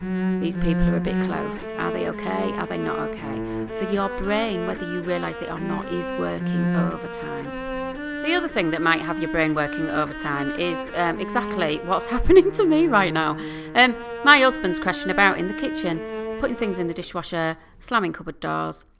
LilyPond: \new Staff \with { instrumentName = "cello" } { \time 4/4 \tempo 4 = 113 fis4 f4 fis8 gis8 a4 | gis4 a4 a,4 a8 b8 | cis'8 a8 d'8 c'8 ais8 g8 c'4 | f4 ais4 c'4 d'4 |
dis'2 d'4 dis'8 d'8 | c'8 ais8 gis4 ais4 dis4~ | dis2 ais4 dis'4 | d'4 dis'4 a4 ais4 | }